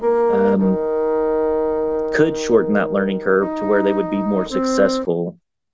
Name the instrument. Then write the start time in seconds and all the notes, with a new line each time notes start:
bassoon
0.00 A#3
0.59 D#3
3.38 D#4
4.49 C4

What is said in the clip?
um, could shorten that learning curve to where they would be more successful